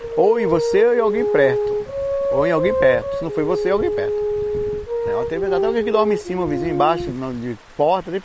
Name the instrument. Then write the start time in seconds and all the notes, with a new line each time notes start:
horn
0.00 A#4
0.92 G#4
1.86 C#5
2.55 C5
3.01 C#5
3.25 G#4
4.86 A#4
5.31 G4
5.75 G#4
6.25 F4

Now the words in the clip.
Ou em você ou em alguém perto. Ou em alguém perto. Se não foi você, é alguém perto. É, teve até alguém que dorme em cima, o vizinho embaixo, de porta, tem que